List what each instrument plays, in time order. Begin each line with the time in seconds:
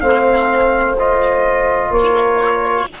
0.00 tuba A3, trombone C4, horn C5, trumpet F5
0.98 trombone F4, trumpet D#5
1.90 tuba A#3, horn A#4, trumpet C#5